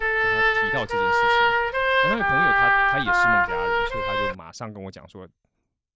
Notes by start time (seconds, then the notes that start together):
0.00 A4
0.89 A#4
1.73 C5
2.19 G4
3.05 F4
3.47 A#4
3.89 C5